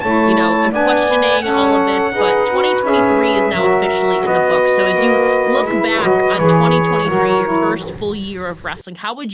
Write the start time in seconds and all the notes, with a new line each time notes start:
0.00 A3 E4 C#5 A5
0.70 B3 D4 D5 G#5
1.07 B4
1.41 C#4 A4 C#5 F#5
2.12 D#4 G#4 B4
2.48 F#4
2.82 C#4 G#4 E5
3.53 F#3 F#4 A#4
4.23 B3 B4 D#5
4.95 A#3
5.62 G#3 E4 E5
6.00 F#3 F#4 D#5
6.38 E3 G#4 C#5
7.06 F#3 F#4 A#4
7.44 E4